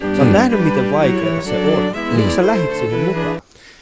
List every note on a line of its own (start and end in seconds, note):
0.00 0.49 G2
0.00 0.49 B3
0.00 0.46 D4
0.00 0.47 G4
0.46 0.97 G3
0.46 0.96 D4
0.46 1.43 G4
0.46 0.96 B4
0.96 1.22 F#3
0.96 1.44 E4
0.96 1.46 C#5
1.22 1.43 E3
1.43 1.92 F#3
1.43 1.94 D4
1.43 1.93 A4
1.43 1.93 D5
1.92 2.40 G#3
1.92 2.39 B3
1.92 2.68 E4
1.92 2.17 E5
2.17 2.40 D5
2.39 2.88 A3
2.39 2.67 A3
2.39 2.88 C5
2.68 2.92 D3
2.68 3.13 A4
2.89 3.39 E3
2.89 3.14 E4
2.89 3.37 B4
3.13 3.38 D4
3.13 3.37 G#4